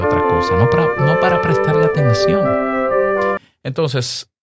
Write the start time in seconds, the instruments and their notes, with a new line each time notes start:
0.00 tuba D4, trombone F4, horn A4, trumpet D5
0.22 tuba C4
0.46 tuba A#3, horn A#4
0.96 tuba F#3, trombone A4, horn C5
1.45 tuba G3, horn B4
1.69 tuba A3, horn C5
1.93 tuba B3, trombone G4, horn D5
2.18 tuba G3
2.41 tuba C4, trumpet E5
2.68 horn C5
2.90 tuba G3, trumpet D5
3.13 trombone F4, horn B4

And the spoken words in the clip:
otra cosa, no para, no para prestarle atención. Entonces,